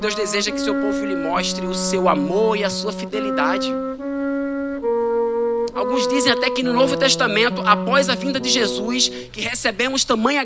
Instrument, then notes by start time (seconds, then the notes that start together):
bassoon
0.00 G#3
0.45 C#4
1.34 F#3
3.10 C4
3.97 C#4
4.81 A#3
5.72 B3
6.61 E3
7.48 F#3
8.36 B2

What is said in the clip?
Deus deseja é que seu povo lhe mostre o seu amor e a sua fidelidade. Alguns dizem até que no Novo Testamento, após a vinda de Jesus, que recebemos tamanha